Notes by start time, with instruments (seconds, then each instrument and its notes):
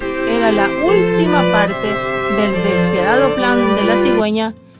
0.00 cello C4, viola E4, violin G4 C5
0.84 cello F3, viola F4, violin A4
1.25 violin B4 D5
1.67 cello C3, viola G4, violin C5 E5
2.52 cello F3, viola A4, violin D5
2.97 cello D3
3.36 cello G3, viola G4, violin B4
3.81 viola F4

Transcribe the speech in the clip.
era la última parte del despiadado plan de la cigüeña